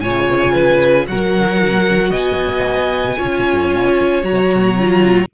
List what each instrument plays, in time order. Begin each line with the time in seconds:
0.00 cello C#3, viola F4, violin C#5 G#5
0.52 violin B4
1.06 cello F#3, viola F#4, violin A#4 F#5
2.09 cello B3, violin D#5 G#5
3.16 cello C#4, viola F4, violin C#5
4.22 cello F#3, viola F#4, violin A#5
4.79 viola F4